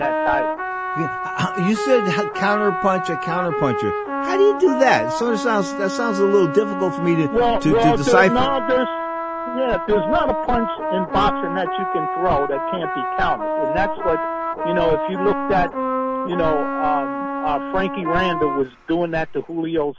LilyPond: \new Staff \with { instrumentName = "trombone" } { \time 4/4 \tempo 4 = 103 dis'4 fis'2 gis'4 | fis'2 gis'4 cis'4 | dis'4 cis'2.~ | cis'2 e'2~ |
e'4 dis'4 e'8 dis'8 cis'4 | fis'4. e'8 fis'4 dis'4 | e'4 dis'4 cis'4 c'4 | cis'2. f'4 | }